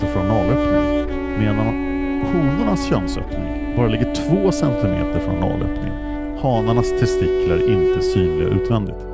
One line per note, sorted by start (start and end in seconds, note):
0.00 1.07 D4
1.09 3.27 C#4
3.28 6.53 D4
6.53 8.71 F#4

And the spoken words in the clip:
från analöppning medan honornas könsöppning bara ligger 2 cm från analöppningen. Hanarnas testiklar är inte synliga utvändigt.